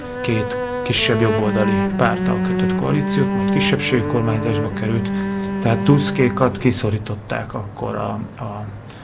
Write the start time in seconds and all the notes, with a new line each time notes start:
0.00 B3
0.96 A3
1.43 G3
1.91 F#3
2.82 G3
3.75 D3
4.70 G3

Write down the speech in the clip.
két kisebb jobboldali párttal kötött koalíciót, majd kisebbségi kormányzásba került, tehát Tuskékat kiszorították akkor a, a